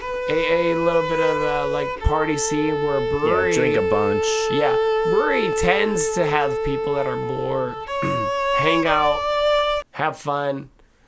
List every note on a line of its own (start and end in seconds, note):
0.00 1.97 B4
2.00 7.87 A4
7.87 8.85 C#5
8.85 9.82 D5